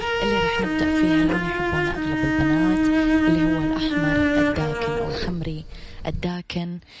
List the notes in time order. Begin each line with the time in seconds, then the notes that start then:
0.00 A#4
0.63 D#4
1.32 F4
1.95 D#4
3.90 D4
4.56 A#3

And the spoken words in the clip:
اللي راح نبدأ فيها لون يحبونه أغلب البنات اللي هو الأحمر الداكن أو الخمري الداكن.